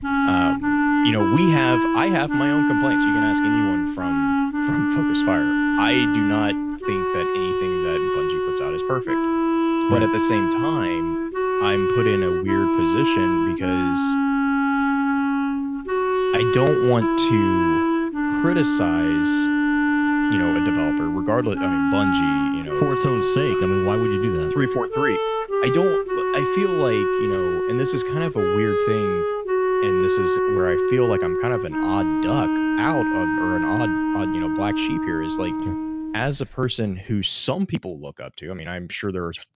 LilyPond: \new Staff \with { instrumentName = "clarinet" } { \time 4/4 \tempo 4 = 53 cis'8 d'8 e'4 d'4. cis'8 | d'2 fis'2 | e'2 fis'4 e'4 | cis'2 fis'4 e'4 |
d'2. cis'4 | fis'2 a'8 g'8 fis'4~ | fis'4 gis'4 fis'2 | dis'1 | }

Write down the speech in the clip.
Um you know we have i have my own complaints you can ask anyone from from focus fire i do not think that anything that bungie puts out is perfect but at the same time i'm put in a weird position because i don't want to criticize you know a developer regardless i mean bungie you know for its own sake. I mean, why would you do that? 343 i don't i feel like you know and this is kind of a weird thing and this is where i feel like i'm kind of an odd duck out of or an odd odd you know black sheep here is like Sure. as a person who some people look up to i mean i'm sure there's